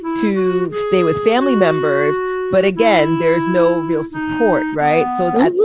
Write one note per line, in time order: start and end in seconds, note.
0.00 0.33 E4
0.33 0.67 F#4
0.68 1.37 G#4
1.37 2.73 F#4
2.73 4.09 E4
4.09 4.78 D#4
4.78 5.46 B3